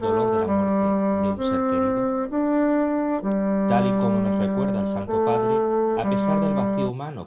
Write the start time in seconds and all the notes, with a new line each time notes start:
0.00 A3
0.46 G3
1.36 C4
2.30 D4
3.22 G3
5.06 A3
6.02 G3